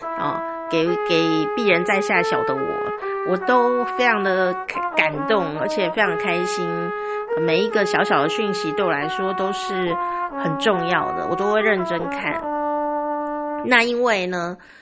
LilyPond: \new Staff \with { instrumentName = "trombone" } { \time 4/4 \tempo 4 = 140 e'2 gis'2~ | gis'4 a'4 gis'4 g'4 | fis'2. f'8 dis'8 | cis'4 dis'4 gis'2~ |
gis'4 ais'4 gis'2~ | gis'4 fis'2 f'4 | cis'4 fis'2 g'8 e'8 | cis'8 d'16 e'16 d'2. | }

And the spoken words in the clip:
哦。给给鄙人在下小的我，我都非常的感动，而且非常开心。每一个小小的讯息对我来说都是很重要的，我都会认真看。那因为呢，